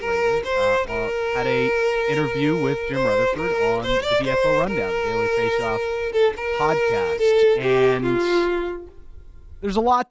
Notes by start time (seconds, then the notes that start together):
0.00 A#4
0.44 C5
0.87 A#4
2.93 C5
3.38 A#4
3.83 C5
4.02 D5
4.24 C5
4.67 A#4
6.12 A4
6.36 A#4
7.18 A4
7.62 G4
8.02 F4